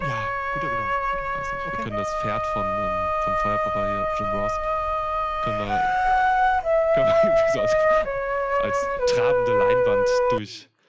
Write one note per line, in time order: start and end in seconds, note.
0.00 1.88 C#5
1.89 5.66 D#5
5.66 6.61 F#5
6.62 7.56 E5
7.56 8.03 D#5
8.04 8.99 C#5
8.99 10.38 B4